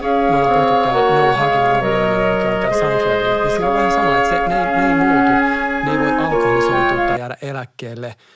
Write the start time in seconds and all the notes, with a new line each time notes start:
0.00 C#4 G#4 C#5 F5
0.47 C4
0.90 A#3 F#4 F#5
1.34 G#3 G#4 F5
1.80 F#3 A#4 D#5
2.70 G#3 G#4 C5
3.60 C#3 C#5 F5
4.49 C#4 G#4
4.96 F#5
5.39 G#5
5.83 C4 D#4
6.28 A#3 F4 C#5
6.72 G#3 G5
6.96 F5